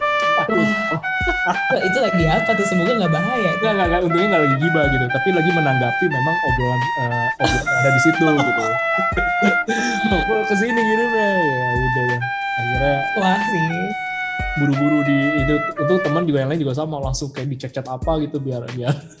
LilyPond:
\new Staff \with { instrumentName = "trumpet" } { \time 4/4 \tempo 4 = 118 d''4 e''4 fis''4 g''8 fis''8 | e''2 d''2 | e''4 fis''4 g''2 | a''4 ais''4 a''8 g''8 f''4 |
g''8 f''8 e''4 f''4 g''4~ | g''4 a''2. | g''2 a''4 fis''4~ | fis''4 e''2 d''4 | }